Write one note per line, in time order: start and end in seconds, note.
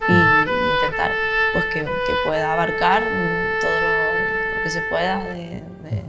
0.00 0.45 A4
0.45 0.91 B4
0.91 1.84 A4
1.85 2.32 B4
2.33 5.35 A4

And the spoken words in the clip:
e intentar pues, que, que, pueda abarcar mm, todo lo, que se pueda de,